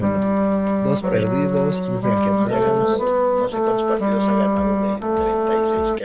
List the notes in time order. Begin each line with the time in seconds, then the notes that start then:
0.00 G3
1.01 F#3
2.01 G3
2.50 A3
2.98 B3
3.51 A3
3.99 G3
5.00 A3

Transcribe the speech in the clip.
uno. Dos Por perdidos, tres no empatados. ganado, no sé cuántos partidos ha ganado de 36 que